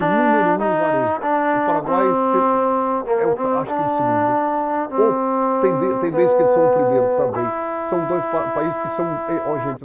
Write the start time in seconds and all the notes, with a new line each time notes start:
0.00 D4
0.59 D#4
1.21 D4
1.86 C4
3.05 A#3
3.36 C4
3.67 D4
4.89 C4
6.10 B3
7.35 E4